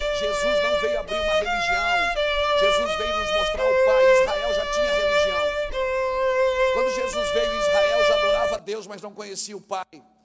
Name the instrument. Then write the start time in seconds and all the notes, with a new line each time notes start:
violin
0.00 D5
1.08 D#5
1.44 F5
2.15 D5
2.85 D#5
3.57 C5
4.27 D5
5.72 C5
7.12 D5